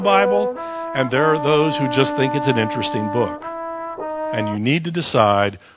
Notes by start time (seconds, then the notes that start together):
0.00 B3
0.55 E4
1.13 D4
3.40 E4
4.00 D#4